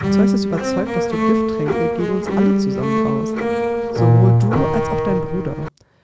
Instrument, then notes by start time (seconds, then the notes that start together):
double bass
0.01 G3
0.59 C4
0.86 A#3
1.11 A3
1.71 A#3
1.99 G#3
2.29 G3
2.81 A3
3.40 A#3
3.96 A#2
4.54 D#3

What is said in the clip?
Zeus ist überzeugt, dass du Gifttränke gegen uns alle zusammenbraust. Sowohl du als auch dein Bruder.